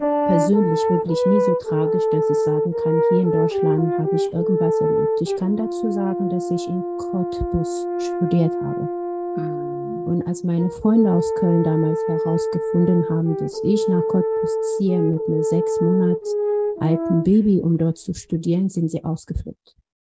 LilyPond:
\new Staff \with { instrumentName = "horn" } { \time 4/4 \tempo 4 = 111 d'4 a'4 b'4 a'4~ | a'4 ais'4 a'8 g'8 f'8 g'8 | a'4.~ a'16 g'16 f'2~ | f'1~ |
f'2.~ f'8 ais'8 | a'1~ | a'8 g'8 a'2~ a'8 gis'8 | a'2 gis'4 e'4 | }